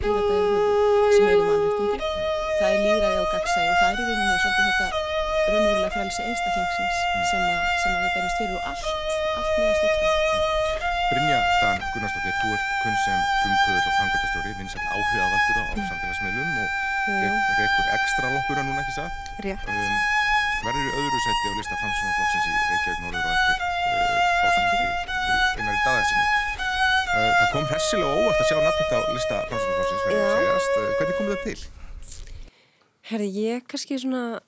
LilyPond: \new Staff \with { instrumentName = "violin" } { \time 4/4 \tempo 4 = 61 gis'2 dis''4. f''8 | fis''4 dis''4 f''2~ | f''4 dis''2 f''4 | g''2. gis''4 |
g''1 | gis''4 ais''4 gis''4. fis''8 | f''4. fis''8 gis''4 fis''8 f''8 | dis''2 cis''2 | }